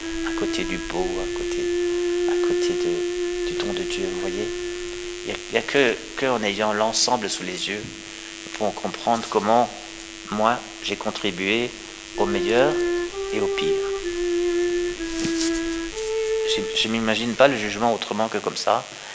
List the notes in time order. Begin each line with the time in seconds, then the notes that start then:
0.00 E4
0.92 F4
5.59 E4
12.15 F4
13.12 G4
14.02 F4
14.97 E4
15.92 A4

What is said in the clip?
à côté du beau, à côté, du don de Dieu, vous voyez. Il n'y a, que en ayant l'ensemble sous les yeux, pouvons comprendre comment moi j'ai contribué au meilleur et au pire. Je ne m'imagine pas le jugement autrement que comme ça.